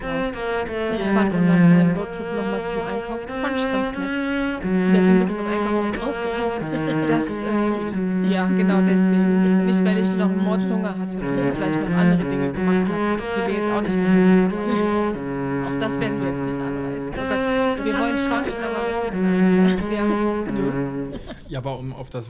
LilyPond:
\new Staff \with { instrumentName = "cello" } { \time 4/4 \tempo 4 = 91 c'8 ais8 a8 g8 f4 ais4~ | ais4 c'4 cis'4 fis4 | gis4 ais4 dis4 gis4 | fis1~ |
fis4 cis8 dis8 f8 cis8 fis8 gis8 | ais8 gis8 fis4 gis4 cis4~ | cis2 c'4 cis'4 | ais4 fis4 gis4 cis4 | }